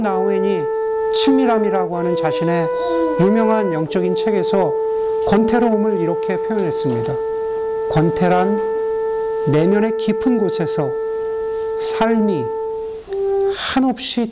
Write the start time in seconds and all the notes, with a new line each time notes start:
0.00 A4
1.92 B4
3.87 A4
13.07 G4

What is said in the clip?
나우엔이 친밀함이라고 하는 자신의 유명한 영적인 책에서 권태로움을 이렇게 표현했습니다. 권태란 내면의 깊은 곳에서 삶이 한없이